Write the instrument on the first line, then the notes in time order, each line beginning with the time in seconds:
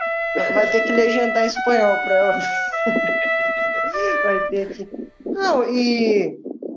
trumpet
0.00 E5
1.55 F#5
2.72 E5
3.92 D5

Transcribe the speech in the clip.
Vai ter que legendar em espanhol para ela. Vai ter que. Não, e